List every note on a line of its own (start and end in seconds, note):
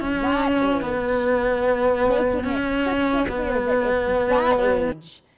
0.00 0.81 C#4
0.81 2.44 B3
2.44 3.26 C#4
3.28 4.92 B3